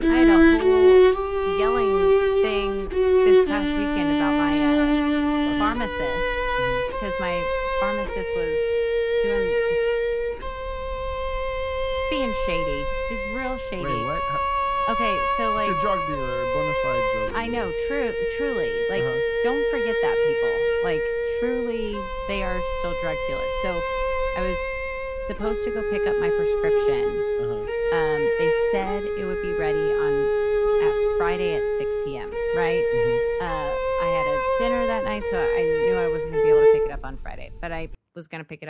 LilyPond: \new Staff \with { instrumentName = "viola" } { \time 4/4 \tempo 4 = 52 e'8 fis'8 g'4. fis'8 d'4~ | d'4 b'4 c''4 ais'4~ | ais'4 c''2. | cis''2 c''4 ais'4~ |
ais'2. c''4~ | c''2 gis'2 | ais'4 gis'2. | ais'4 c''4. ais'4 a'8 | }